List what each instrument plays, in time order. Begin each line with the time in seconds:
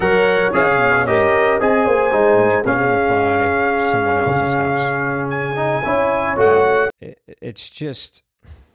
0.00 tuba F#3, trombone A#4, horn C#5, trumpet F#5
0.53 tuba C#4, trombone G#4, trumpet F5
1.06 trombone G4, horn A#4, trumpet D#5
1.60 tuba C4, trombone G#4, horn D#5, trumpet G#5
1.85 tuba A#3, horn C5
2.11 tuba G#3, trombone D#4
2.65 tuba C#4, trombone C#4, horn G#4, trumpet F5
4.25 tuba C#3
5.30 trumpet G#5
5.55 trombone D#4
5.83 tuba C#4, trombone E4, horn C#5
6.36 tuba A3, trombone F#4, trumpet F#5